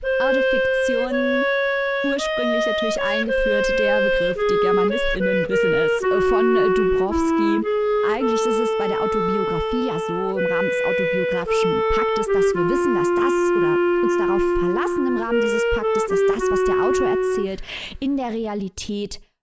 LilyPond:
\new Staff \with { instrumentName = "clarinet" } { \time 4/4 \tempo 4 = 110 c''2 cis''2 | dis''4. cis''8 c''2 | gis'4 cis''8 b'8 ais'4 fis'4~ | fis'4 e'4 gis'4 a'4~ |
a'2. b'4~ | b'4 a'4. g'8 f'4~ | f'1 | ais'4 a'8 g'8 fis'2 | }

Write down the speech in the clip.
Autofiktion ursprünglich natürlich eingeführt, der Begriff, die GermanistInnen wissen es, von Dubrowski eigentlich ist es bei der Autobiografie ja so im Rahmen des autobiografischen Paktes, dass wir wissen, dass das oder uns darauf verlassen im Rahmen dieses Paktes, dass das, was der Autor erzählt, in der Realität